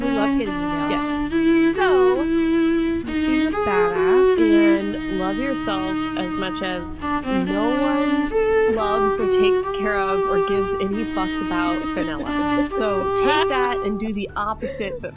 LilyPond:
\new Staff \with { instrumentName = "viola" } { \time 4/4 \tempo 4 = 137 cis'4 d'2 e'4 | fis'4 e'2 dis'4 | gis'4 fis'4 e'4 dis'4~ | dis'1 |
d'8 c'8 d'2 a'4 | g'4 fis'4 g'2~ | g'4 dis'2. | d'4 g'2. | }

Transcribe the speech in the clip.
we love getting emails. Yes. So keep being a badass. And love yourself as much as no one loves or takes care of or gives any fucks about Fenella. so take that and do the opposite, but